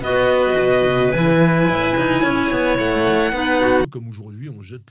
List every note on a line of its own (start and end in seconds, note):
0.00 0.55 B3
0.00 1.12 F#4
0.00 2.22 B4
0.00 1.11 D#5
0.58 1.13 B2
1.11 1.68 E3
1.11 3.32 E4
1.11 2.76 G#5
1.68 1.96 E4
1.96 2.23 D#4
2.22 2.50 C#4
2.22 3.32 C#5
2.50 2.78 B3
2.78 3.32 A3
2.78 3.85 F#5
3.32 3.85 B3
3.32 3.85 D#4
3.32 3.60 B4
3.60 3.85 F#4